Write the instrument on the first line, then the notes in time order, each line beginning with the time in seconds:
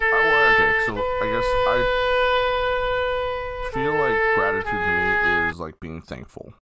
oboe
0.00 A4
0.95 B4
3.72 A4
4.64 G#4